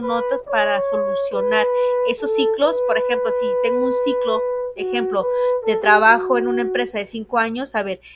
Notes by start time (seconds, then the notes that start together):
0.00 B4
0.46 C#5
1.31 B4
2.18 A4
2.61 B4
4.76 F#4
5.20 B4
5.63 A4
5.82 G4
6.05 F#4